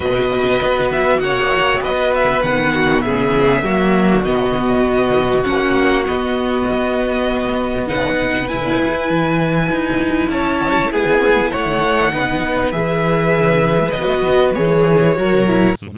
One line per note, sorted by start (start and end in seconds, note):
0.00 0.61 B2
0.00 2.42 F#4
0.00 1.19 B4
0.00 0.90 D#5
0.62 1.19 B3
0.91 1.19 E5
1.19 1.80 A#3
1.19 1.82 C#5
1.19 1.80 F#5
1.81 2.41 B3
1.81 2.73 B4
1.81 2.14 D#5
2.14 2.42 E5
2.42 3.04 D#3
2.42 3.64 B3
2.42 3.01 F#5
2.73 3.04 F#4
3.01 3.62 C#3
3.01 3.64 G#4
3.01 4.22 E5
3.62 4.22 F#3
3.62 4.25 A#3
3.62 7.88 F#4
4.23 5.44 B2
4.23 5.43 B3
4.23 5.43 D#5
5.43 6.08 A#3
5.43 6.04 C#4
5.43 6.03 F#5
6.05 7.87 B3
6.05 8.49 B3
6.05 7.88 D#5
7.87 8.47 D#4
7.87 10.31 B4
7.87 8.48 F#5
8.48 12.11 E4
8.48 9.10 E4
8.48 10.29 G#5
9.10 9.70 E3
9.71 10.29 D#4
10.29 10.89 C#4
10.29 10.92 C#5
10.29 10.91 A5
10.92 11.52 B3
10.92 11.51 G#4
10.92 11.51 G#5
11.51 12.12 A3
11.51 12.11 C#5
11.51 12.71 F#5
12.11 12.72 B3
12.11 12.71 D#4
12.11 15.16 B4
12.71 13.93 E3
12.71 13.92 G#4
12.71 13.90 E5
13.90 14.55 B3
13.90 14.51 D#5
13.98 14.54 F#4
14.54 15.17 E3
14.54 15.15 G#4
14.54 15.75 C#5
15.15 15.76 F#3
15.15 15.45 F#4
15.15 15.76 A#4
15.47 15.76 E4